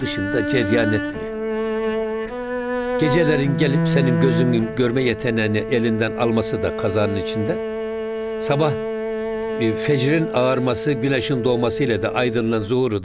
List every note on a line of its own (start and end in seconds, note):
0.00 1.13 D4
1.13 2.28 A3
2.28 3.44 B3
3.44 4.59 E3
4.60 12.68 A3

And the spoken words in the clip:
dışında ceryan etmiyor. Gecelerin gelip senin gözünün görme yeteneğini elinden alması da kazanın içinde. Sabah e, fecrin ağarması, güneşin doğması ile de aydınlanan zuhuru